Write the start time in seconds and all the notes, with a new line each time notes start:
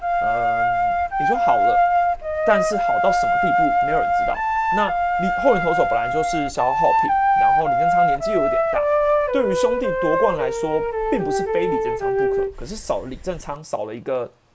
0.00 F5
1.10 G5
1.34 F5
2.21 D#5
2.71 F5
4.33 A5
4.87 F5
6.57 A5
7.07 G5
7.63 F5
8.19 E5
8.73 D5
9.27 B4
9.82 C5
10.37 A#4
10.92 A4
11.18 G4
11.45 A4
11.99 G4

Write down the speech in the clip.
嗯，你说好了，但是好到什么地步，没有人知道。那李后援投手本来就是消耗品，然后李正昌年纪又有点大，对于兄弟夺冠来说，并不是非李正昌不可。可是少了李正昌，少了一个